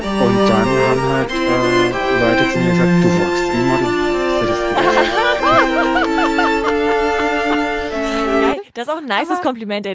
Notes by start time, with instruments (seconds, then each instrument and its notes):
0.00 cello G3, viola G4, violin D5 A#5
0.64 cello A3, violin C5
0.94 cello A#3, violin A#4
1.28 cello C4, viola E4, violin C5 C6
1.60 cello D4, viola F4
1.90 cello E4, viola G4, violin G5
2.23 cello C4, viola E4
2.53 cello F3, viola F4, violin A5
3.18 cello F4
3.52 cello E4
3.81 cello D4, violin D5
4.12 cello C4
4.44 cello A#3, violin G5
4.75 cello A3, violin C5
5.07 cello A#3, violin D5
5.38 cello C4, viola E4, violin C5
5.69 violin A#4
6.01 cello C#4, violin A4 A5
6.63 viola D4, cello D4, violin F5
7.90 cello A3, viola C#4, violin E5
8.24 violin G4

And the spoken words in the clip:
und dann haben halt äh, Leute zu mir gesagt, du walkst wie ein Model. Ist dir das bewusst? Geil, das ist auch ein nices aber, Kompliment, ey.